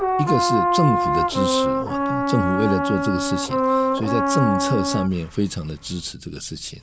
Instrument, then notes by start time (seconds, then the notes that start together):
trombone
0.00 F#4
0.26 F4
1.32 C4
1.88 C#4
3.48 C4
4.03 C#4